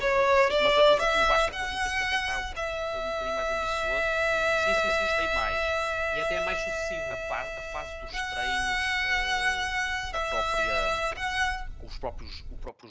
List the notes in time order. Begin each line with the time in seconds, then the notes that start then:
0.00 C#5
0.50 D5
0.99 E5
1.52 F#5
2.56 E5
8.12 F#5
10.13 E5
11.16 F#5